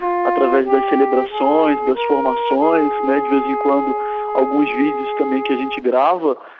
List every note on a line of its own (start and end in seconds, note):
0.00 0.62 F4
0.64 1.28 G4
1.29 1.93 G#4
1.94 2.58 A#4
2.58 5.80 G#4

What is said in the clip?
através das celebrações, das formações, né, de vez em quando alguns vídeos também que a gente grava,